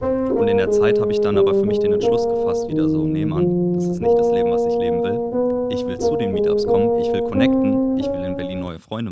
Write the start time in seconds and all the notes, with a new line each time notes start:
0.01 C4
0.35 A#3
0.65 G#3
1.33 G3
1.65 G#3
2.02 A#3
2.68 D#3
3.34 F3
4.02 A#3
5.32 B3
6.01 A#3
6.32 G#3
6.66 A#3
7.33 C4
8.00 C#4